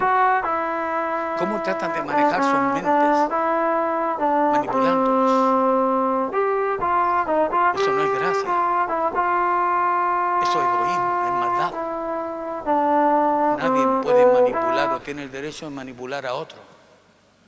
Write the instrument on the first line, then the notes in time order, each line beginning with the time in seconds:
trombone
0.00 F#4
0.43 E4
2.11 D4
2.36 C#4
2.83 D4
3.29 E4
4.18 D4
4.71 C4
6.32 G4
6.81 F4
7.27 D#4
7.51 F4
7.75 G4
8.45 F4
8.88 E4
9.14 F4
11.71 E4
12.65 D4
13.59 C4
14.05 B3
14.53 E4